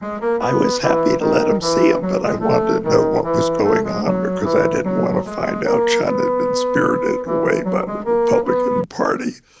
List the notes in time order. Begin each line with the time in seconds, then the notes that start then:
0.01 G#3
0.20 A#3
0.39 B3
0.82 E3
1.19 D#3
1.60 E3
2.01 F#3
2.21 G#3
2.39 A3
2.83 D#3
3.23 E3
3.63 A3
3.83 G#3
4.05 F#3
4.42 E3
4.84 F#3
5.24 G#3
5.65 A#3
6.04 B3
7.25 E3
7.64 F#3
7.86 G#3
8.04 A#3
8.44 B3